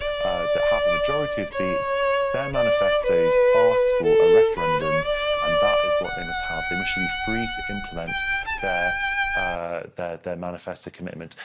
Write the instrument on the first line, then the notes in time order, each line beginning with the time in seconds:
violin
0.00 D5
1.52 C#5
2.53 D5
3.03 B4
4.03 A4
4.56 B4
4.81 C#5
5.04 D5
6.03 F#5
8.06 G5
8.45 A5
8.58 G5